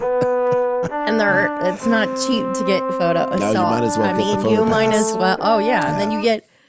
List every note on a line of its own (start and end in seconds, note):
0.00 0.89 B3
0.89 1.79 D4
1.79 3.57 C4
3.57 4.46 D4
4.48 5.37 A3
5.39 6.27 D4